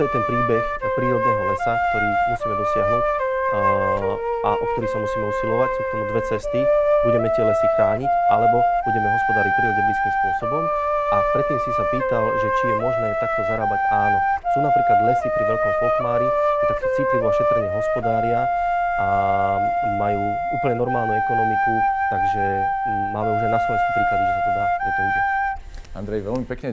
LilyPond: \new Staff \with { instrumentName = "flute" } { \time 4/4 \tempo 4 = 75 d''4 c''4 f''4 d''4 | c''4 ais'4 c''2 | d''4 e''4 f''4 g''4~ | g''4 d''2 c''4 |
e''4 g''4 f''4 dis''4 | d''4 c''8 d''8 dis''8 f''4.~ | f''2 g''2~ | g''4 f''2 g''4 | }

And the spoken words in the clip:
je ten príbeh prírodného lesa, ktorý musíme dosiahnuť e, a o ktorý sa musíme usilovať. Sú k tomu dve cesty. Budeme tie lesy chrániť, alebo budeme hospodáriť prírode blízkym spôsobom. A predtým si sa pýtal, že či je možné takto zarábať. Áno. Sú napríklad lesy pri Veľkom Folkmári, kde takto citlivo a šetrne hospodária a majú úplne normálnu ekonomiku, takže mm, máme už aj na Slovensku príklady, že sa to dá, že to ide. Andrej, veľmi pekne